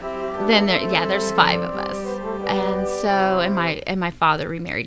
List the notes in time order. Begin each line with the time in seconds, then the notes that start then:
0.00 C4 E4 G4 E5
0.34 B3 D4
0.65 A3 C4 A4
1.02 G3
1.34 F3 D5
1.71 G3 G4
2.01 B3 C5
2.22 A3
2.40 B3 D5
3.06 C3 E4 C5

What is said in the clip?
of you then. then there yeah there's five of us. And so and my and my father remarried